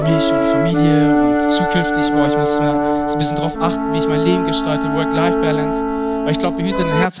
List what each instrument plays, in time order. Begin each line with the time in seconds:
0.00 bassoon C#4, clarinet E4, oboe A4, flute E5
0.69 clarinet D4, bassoon D4, flute F#5
2.10 bassoon D3
3.53 bassoon A3, clarinet C#4, flute E5
6.70 bassoon G#3, oboe B4
6.89 bassoon A3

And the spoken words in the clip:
mich und die Familie und zukünftig, boah, ich muss mal so ein bisschen drauf achten, wie ich mein Leben gestalte, Work-Life-Balance. Aber ich glaube, behüte dein Herz